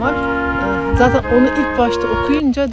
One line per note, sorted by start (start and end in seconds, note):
0.00 0.60 A#2
0.00 1.21 C#4
0.00 0.92 F4
0.00 1.20 A#4
0.62 1.21 A#3
0.94 1.21 G4
1.21 1.80 G#3
1.21 1.82 D#4
1.21 1.81 G#4
1.21 1.82 C5
1.81 2.40 A#3
1.81 2.40 F4
1.81 2.40 A#4
1.81 2.40 C#5